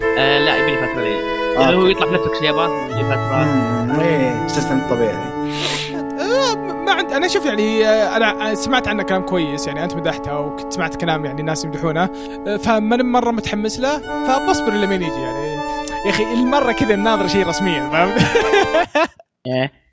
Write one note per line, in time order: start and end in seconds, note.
0.00 0.94 A3
0.00 2.40 E4
0.00 0.95 A4
0.00 0.96 C5
0.95 1.93 G#3
0.95 1.92 B4
0.95 1.93 B4
1.93 2.91 A3
1.93 17.89 A4
1.93 2.89 C#5
2.42 2.90 D4
2.89 3.88 A2
2.89 3.84 C#4
2.89 3.85 E5
3.84 4.34 D3
3.84 5.78 D4
3.84 5.81 F#5
4.34 4.83 E3
4.86 5.33 F#3
5.33 5.80 D3
5.80 14.03 A3
5.80 14.03 C#4
5.80 14.02 E5
14.02 14.97 D4
14.02 14.99 D4
14.02 14.99 F#5
14.97 16.92 C#4
14.97 15.46 E4
14.97 16.45 A5
15.51 15.99 D4
15.99 16.94 E4
16.45 16.93 G5
16.93 17.90 D4
16.93 18.84 D4
16.93 17.89 F#5
17.89 18.36 A#3
17.89 18.38 A#4
17.89 18.84 G5
18.36 18.84 A3
18.36 18.84 C5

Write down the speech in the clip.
آه لا يبي له فترة لين يجي آه، هو. يطلع في نتفلكس اليابان ثم يجي فترة إيه system الطبيعي آه، ما عند أنا شوف يعني آه، أنا سمعت عنه كلام كويس يعني أنت مدحته وكنت سمعت كلام يعني الناس يمدحونه آه، فماني مرة متحمس له فبصبر لمين يجي يعني يا أخي المرة كذا الناظره شيء رسميا فهمت؟ إيه